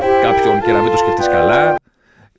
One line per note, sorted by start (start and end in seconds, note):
0.00 0.60 E4
0.00 0.59 G4
0.00 0.28 C5
0.00 0.60 G5
0.28 0.58 A#4
0.59 1.78 F4
0.59 1.17 F4
0.59 1.19 A4
0.59 1.19 A5
1.17 1.76 B3
1.17 1.78 D5
1.17 1.78 G5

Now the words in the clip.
κάποιον και να μην το σκεφτείς καλά,